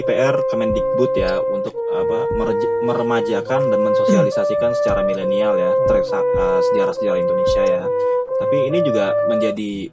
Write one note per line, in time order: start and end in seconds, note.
0.00 1.74 C5
1.74 3.46 A#4
3.46 4.31 C5
4.31 5.18 D5
5.20 6.07 C5
6.07 6.94 B4
6.95 7.81 C5
7.81 8.25 B4
8.27 8.69 C5
8.69 9.56 D5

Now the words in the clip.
PR Kemendikbud ya untuk apa meremajakan dan mensosialisasikan secara milenial ya Oh. eh, sejarah-sejarah Indonesia ya. Tapi ini juga menjadi